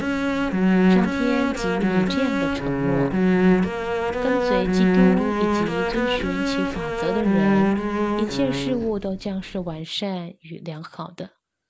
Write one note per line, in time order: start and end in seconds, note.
0.00 0.52 C#4
0.52 1.03 F#3
1.04 1.55 C#4
1.55 1.81 A#3
1.82 2.06 F#3
2.06 2.58 C#4
2.59 3.11 C#3
3.12 3.63 F#3
3.63 4.13 A#3
4.13 4.65 B3
4.66 5.17 F#3
5.17 5.67 G#3
5.67 5.93 A#3
5.94 6.20 B3
6.22 6.74 C#4
6.74 7.24 A#3
7.24 7.76 G3
7.76 8.28 G#3
8.28 8.80 C#3